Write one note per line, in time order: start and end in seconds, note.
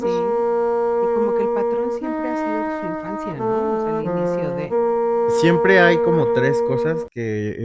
0.00 2.00 A#3
2.00 3.35 D#4
3.38 4.03 A3
4.03 4.69 F3
4.69 7.05 A#3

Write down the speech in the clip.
Sí. Y como que el patrón siempre ha sido su infancia, ¿no? O sea, el inicio de... Siempre hay como tres cosas que